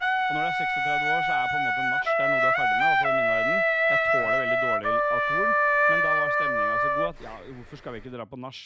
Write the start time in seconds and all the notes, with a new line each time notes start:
0.00 F#5
2.05 E5
2.55 F#5
2.80 G5
3.04 E5
4.84 D5